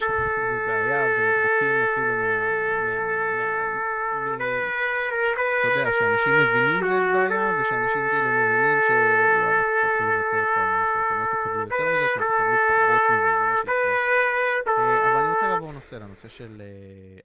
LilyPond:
\new Staff \with { instrumentName = "trumpet" } { \time 4/4 \tempo 4 = 123 a'1~ | a'1~ | a'4 b'4. ais'8 b'4 | ais'2 fis'4 a'4~ |
a'1~ | a'1 | b'4 a'2. | b'2 a'2 | }